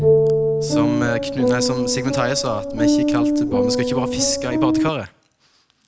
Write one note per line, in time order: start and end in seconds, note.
0.00 0.69 A3
0.69 1.02 D4
1.02 1.37 C#4
1.39 2.06 B3
2.06 2.76 C#4
2.77 3.46 D4
3.51 4.17 B3
4.17 4.50 C#4
4.50 4.85 D#4